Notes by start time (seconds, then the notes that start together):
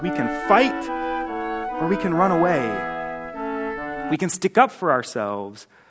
0.00 D4 A4 F#5
0.40 C#4 E4
0.83 B3 B4 G5
1.25 A3 C#5 F#5
1.67 B3 D#4 B4
1.89 E5
2.09 E3 B3 G#4
3.32 A3 C#4 A4
3.74 D3 D4 F#5
3.96 C#4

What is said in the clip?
We can fight or we can run away. We can stick up for ourselves